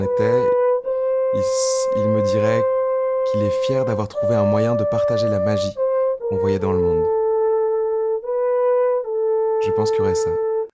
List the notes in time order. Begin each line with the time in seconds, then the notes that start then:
0.00 B4
0.84 C5
4.13 D5
5.76 C5
6.20 A#4
6.59 A4
8.23 B4
9.04 A4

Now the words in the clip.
étais, il, s- il me dirait qu'il est fier d'avoir trouvé un moyen de partager la magie qu'on voyait dans le monde. Je pense qu'il y aurait ça.